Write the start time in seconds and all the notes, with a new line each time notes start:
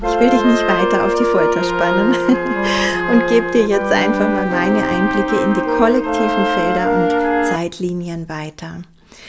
0.00 A3 F4 C5 F5
0.42 D#5
0.77 A#3 D5
1.17 A#4
1.56 F3 C5
2.32 G#4
2.53 G3
2.91 F3
3.70 G3 G4 B4
3.91 D4
4.45 C3 D#4 C5
5.26 C4
5.64 A#3
6.02 A3 C5 F5
6.79 A#3 D4 A#4
7.22 G#4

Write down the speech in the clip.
Ich will dich nicht weiter auf die Folter spannen und gebe dir jetzt einfach mal meine Einblicke in die kollektiven Felder und Zeitlinien weiter.